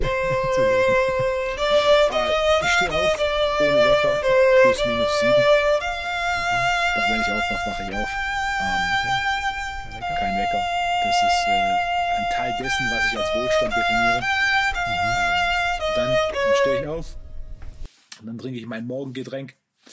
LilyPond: \new Staff \with { instrumentName = "violin" } { \time 4/4 \tempo 4 = 114 c''2. d''4 | dis''4 f''8 dis''8 d''2 | c''4 d''2 f''4~ | f''2. g''4~ |
g''2. f''4~ | f''1 | g''4 dis''4 f''4 g''4 | f''2 dis''4 cis''4 | }